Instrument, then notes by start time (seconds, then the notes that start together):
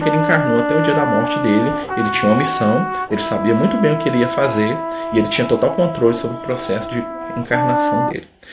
trombone
0.00 D4
1.89 F#4
3.10 E4
7.50 D4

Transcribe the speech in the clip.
que ele encarnou até o dia da morte dele, ele tinha uma missão, ele sabia muito bem o que ele ia fazer e ele tinha total controle sobre o processo de encarnação dele.